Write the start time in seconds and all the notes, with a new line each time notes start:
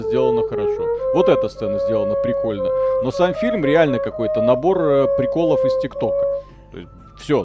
0.00 A4
0.50 G#4
0.76 A#4
0.98 C5
1.55 C#5
2.56 C5
3.10 C#5
3.34 D#5
3.62 C5
3.84 C#5
4.11 D#5
4.66 C#5
5.38 C5
5.92 C#5